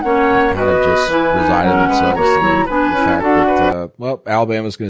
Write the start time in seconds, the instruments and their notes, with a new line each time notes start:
0.00 bassoon A#3, clarinet C#4, oboe C#5, flute F#5
0.53 bassoon B3, clarinet F#4, oboe B4, flute D#5
1.07 bassoon E3, clarinet E4, flute G#5
1.33 clarinet D#4
1.62 bassoon F#3, clarinet C#4, oboe A#4, flute F#5
1.87 bassoon G#3, oboe B4
2.14 bassoon A#3, clarinet F#4, oboe C#5, flute A#5
2.40 bassoon F#3, clarinet E4
2.65 bassoon B3, clarinet D4, oboe B4, flute G#5
2.91 bassoon C#4, clarinet E4
3.18 bassoon D4, clarinet F#4, oboe A4, flute F#5
3.47 oboe B4